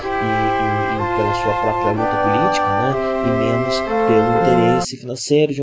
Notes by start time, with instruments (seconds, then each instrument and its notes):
0.00 double bass E4, trombone G4, viola C5, flute G5
0.97 trombone F4, double bass F4, flute A5
1.95 double bass B3, trombone D4, viola D5, flute G5
2.89 double bass C4, trombone G4, viola C5, flute E5
3.86 double bass A3, trombone A4, flute F5
4.39 double bass F3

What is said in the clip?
e, e, e, pela sua própria luta política, né, e menos pelo interesse financeiro de